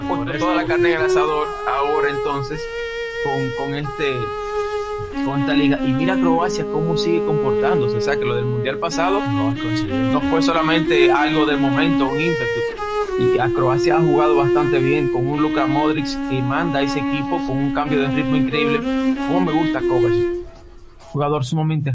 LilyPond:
\new Staff \with { instrumentName = "viola" } { \time 4/4 \tempo 4 = 94 cis'8 dis'8 f'8 fis'8 gis'2 | ais'2 gis'2 | cis'4 c'4 gis2~ | gis2 cis'4 dis'8 c'8 |
cis'8 dis'8 f'8 dis'8 cis'4 ais'4 | gis'8 fis'8 f'2. | dis'4 cis'2. | c'4 ais8 c'8 cis'8 dis'8 f'4 | }